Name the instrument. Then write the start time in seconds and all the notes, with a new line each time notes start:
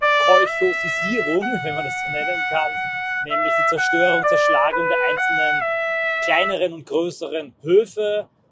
trumpet
0.01 D5
0.45 E5
1.41 F#5
3.29 E5
3.76 F#5
4.22 D5
4.71 B4
5.16 F#5
5.61 E5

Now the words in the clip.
Kolchosisierung, wenn man das so nennen kann, nämlich die Zerstörung, Zerschlagung der einzelnen kleineren und größeren Höfe